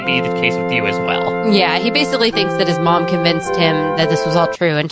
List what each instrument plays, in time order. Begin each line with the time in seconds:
0.00 tuba F3, trombone C4, horn A4, trumpet F5
2.30 tuba E3, trombone G4, horn C5, trumpet G5
2.86 tuba F3
3.44 tuba G3, trombone F4, horn B4
4.00 tuba A3, trombone E4, horn C5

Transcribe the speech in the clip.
be the case with you as well. Yeah, he basically thinks that his mom convinced him that this was all true and